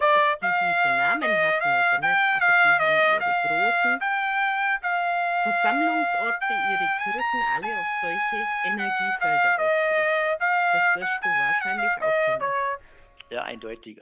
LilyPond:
\new Staff \with { instrumentName = "trumpet" } { \time 4/4 \tempo 4 = 150 d''4 f''2 dis''4 | f''4 g''4 f''4 dis''4 | f''2 g''2 | f''1 |
g''4. gis''8 ais''4 gis''4~ | gis''2 fis''4 f''4 | dis''2 f''4. fis''8 | gis''4 fis''8 f''8 dis''4 cis''4 | }